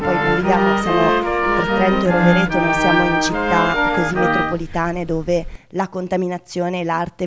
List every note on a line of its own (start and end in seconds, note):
0.00 0.41 D3
0.00 0.41 D4
0.00 0.41 A4
0.00 0.43 F5
0.41 0.83 G3
0.41 0.82 G4
0.41 0.83 A#4
0.41 1.24 D#5
0.82 1.22 A3
0.82 1.64 F4
0.82 1.22 C5
1.22 1.43 A#3
1.22 2.04 A#4
1.22 1.65 D5
1.45 1.66 G#3
1.64 2.04 G3
1.64 1.85 A#3
1.64 2.08 D#5
1.88 2.06 C4
2.04 2.46 F3
2.04 2.47 D4
2.04 2.47 G#4
2.04 2.50 F5
2.47 3.29 D#3
2.47 3.70 D#4
2.47 3.31 G4
2.47 3.32 G5
3.29 3.70 G#3
3.29 3.74 C5
3.29 4.14 F5
3.71 4.11 A#3
3.71 4.12 D4
3.71 3.91 A#4
3.91 4.12 G#4
4.11 4.52 D#3
4.11 4.54 A#3
4.11 4.55 G4
4.11 4.56 D#5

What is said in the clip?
Poi non viviamo, siamo tra Trento e Rovereto, non siamo in città così metropolitane dove la contaminazione e l'arte